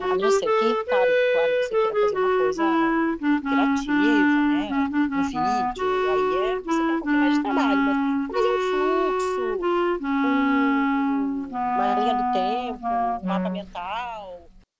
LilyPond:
\new Staff \with { instrumentName = "clarinet" } { \time 4/4 \tempo 4 = 141 fis'8 g'8 a'4 b'2 | a'8 gis'8 fis'4 e'4. d'8 | cis'4 d'2 cis'8 d'8 | cis'8 b4 fis'2 e'8~ |
e'8 d'4 cis'2 fis'8~ | fis'2~ fis'8 f'4 cis'8~ | cis'2. b4~ | b2 ais4 fis4 | }